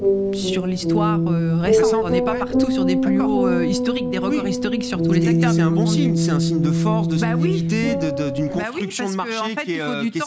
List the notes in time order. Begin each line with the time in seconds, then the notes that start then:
0.00 G3
0.41 F#3
0.82 E3
1.65 A3
2.08 B3
2.52 C4
3.33 B3
4.95 E3
7.82 C#4